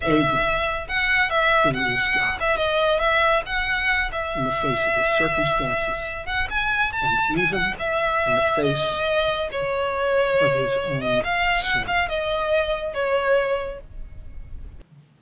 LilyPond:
\new Staff \with { instrumentName = "violin" } { \time 4/4 \tempo 4 = 139 e''2 fis''4 e''4 | fis''4. e''8 dis''4 e''4 | fis''4. e''2~ e''8~ | e''2~ e''8 fis''8 gis''4 |
a''4 gis''8 fis''8 e''2 | dis''2 cis''2~ | cis''4. dis''8 f''4 fis''8 f''8 | dis''2 cis''2 | }